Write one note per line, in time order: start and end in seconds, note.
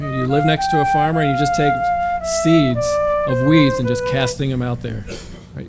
0.00 0.27 D#5
0.29 0.56 F5
0.56 1.10 G5
1.12 2.20 F5
2.20 2.74 E5
2.74 3.28 D5
3.28 3.82 C5
3.83 4.37 B4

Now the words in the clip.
You live next to a farmer and you just take seeds of weeds and just casting them out there. Right?